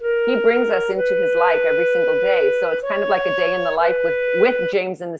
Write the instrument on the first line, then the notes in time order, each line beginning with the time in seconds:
clarinet
0.00 A#4
0.95 B4
2.82 C#5
3.80 B4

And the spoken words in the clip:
he brings us into his life every single day. So it's kind of like a day in the life with with james in the